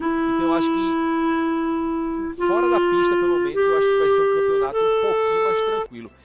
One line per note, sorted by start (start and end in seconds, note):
0.00 2.34 E4
2.37 3.52 F4
3.52 4.70 G4
4.71 5.86 A4